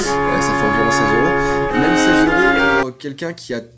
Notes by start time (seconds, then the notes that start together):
0.00 C#3 F4 G#4 C#5
1.69 C4 D#4 F#5
2.26 C#4 F4 F5
2.56 G4 A#4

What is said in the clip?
ça fait environ 16 euros. Même 16 euros pour quelqu'un qui a